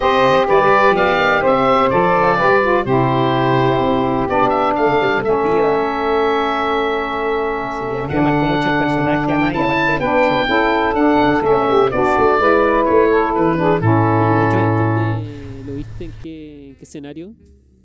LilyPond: <<
  \new Staff \with { instrumentName = "oboe" } { \time 4/4 \tempo 4 = 126 dis''4 d''4 f''4 e''4 | d''2 c''2~ | c''4 d''8 e''8 f''4 e''4~ | e''1~ |
e''4 fis''2~ fis''8 g''8 | a''4 g''2 fis''4 | e''4 d''2 cis''4 | b'4 a'2. | }
  \new Staff \with { instrumentName = "saxophone" } { \time 4/4 c''4 b'4 d''4 c''4~ | c''4 b'4 g'2~ | g'2 a'2~ | a'1~ |
a'1~ | a'4 b'4 a'2~ | a'8 g'8 fis'4 b'4. a'8~ | a'8 gis'8 e'2. | }
  \new Staff \with { instrumentName = "saxophone" } { \time 4/4 g'1 | a'4 g'8 f'8 e'2~ | e'4 d'2 cis'4~ | cis'1~ |
cis'4 d'2. | e'4 d'4 e'4 d'4 | cis'4 d'4 e'2~ | e'8 d'8 cis'2. | }
  \new Staff \with { instrumentName = "tuba" } { \time 4/4 c'4 g4 b4 c'4 | f4 g4 c2 | c'4 b4 a8 g8 a4~ | a1~ |
a4 d2 d'4 | cis'4 b4 cis'4 d'4 | a4 b8 a8 gis4 a4 | e4 a,2. | }
>>